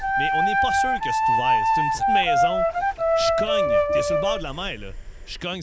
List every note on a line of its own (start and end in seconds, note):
0.00 0.98 G5
1.00 1.98 A5
1.99 2.24 G5
2.25 2.47 F5
2.47 2.72 E5
2.73 2.80 F5
2.80 2.92 G5
2.98 3.46 E5
3.46 4.45 D5